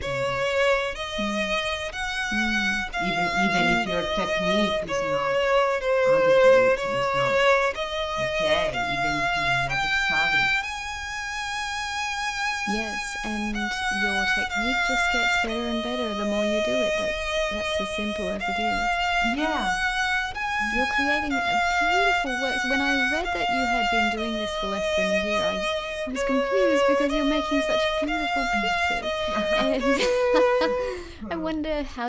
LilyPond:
\new Staff \with { instrumentName = "violin" } { \time 4/4 \tempo 4 = 62 cis''4 dis''4 fis''4 f''4 | dis''4 cis''4 c''4 cis''4 | dis''4 f''4 g''4 gis''4~ | gis''2 fis''4 f''4 |
dis''2. f''4 | fis''4 gis''4 f''4 fis''4 | f''4 dis''2 cis''4 | dis''4 f''4 dis''8. cis''16 b'4 | }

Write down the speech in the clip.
can do. Mm. Mm. Even even and if your technique is not adequate, is not okay, even if you never studied, Yes, and your technique just gets better and better the more you do it. That's that's as simple as it is. Yeah. Yes. You're creating a beautiful works. When I read that you had been doing this for less than a year, I, I was confused because you're making such beautiful pictures. and I wonder how